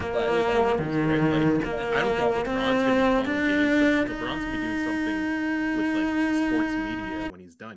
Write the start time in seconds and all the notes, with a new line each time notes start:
0.00 A#3
0.79 D#3
1.64 A#3
2.45 C4
3.25 D4
4.06 D#4